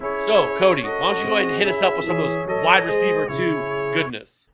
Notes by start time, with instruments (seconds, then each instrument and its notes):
0.00 tuba C#4, trombone E4, horn G#4, trumpet C#5
0.81 trombone F#4, horn A4, trumpet D#5
1.23 tuba C4, horn G#4
1.63 tuba C#4, trombone E4, trumpet E5
2.03 tuba E3, trombone G#4, horn C#5
2.45 tuba F#3, trombone A4, trumpet D#5
2.86 tuba G#3, trombone G#4, horn C5
3.28 tuba C#3, trombone E4, horn G#4, trumpet C#5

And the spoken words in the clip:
So, Cody, why don't you go ahead and hit us up with some of those wide receiver two goodness?